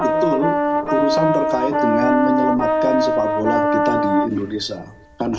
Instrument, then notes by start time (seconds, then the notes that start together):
trombone
0.00 D#4
0.41 D4
0.86 D#4
1.71 D4
2.59 D#4
3.44 D4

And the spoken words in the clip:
betul urusan terkait dengan menyelamatkan sepak bola kita di Indonesia. Kan